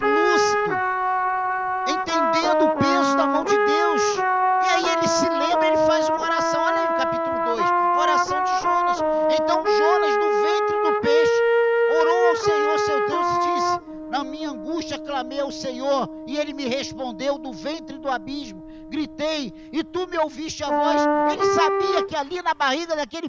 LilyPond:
\new Staff \with { instrumentName = "trombone" } { \time 4/4 \tempo 4 = 87 gis'4 fis'2 e'8 dis'8 | cis'4 gis'4 fis'4 e'4 | dis'4 e'2 f'4 | fis'8 f'8 dis'4 gis'2 |
ais'2 gis'4 f'4 | dis'1~ | dis'1~ | dis'2 d'4 g'4 | }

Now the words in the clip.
lúcido entendendo o peso da mão de Deus. E aí ele se lembra, ele faz uma oração. Olha aí o capítulo 2, a oração de Jonas. Então Jonas, do ventre do peixe, orou ao Senhor seu Deus e disse: na minha angústia clamei ao Senhor, e ele me respondeu do ventre do abismo. Gritei, e tu me ouviste a voz. Ele sabia que ali na barriga daquele